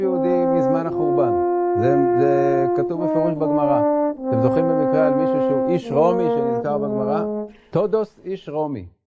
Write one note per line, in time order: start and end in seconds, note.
0.00 0.83 C4
0.85 2.93 F4
2.93 3.34 D#4
3.34 4.16 D4
4.16 5.82 C4
5.82 6.65 A#3
6.66 7.50 G#3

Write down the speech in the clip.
יהודי מזמן החורבן, זה, זה כתוב בפירוש בגמרא. אתם זוכרים במקרה על מישהו שהוא איש רומי שנזכר בגמרא? טודוס איש רומי.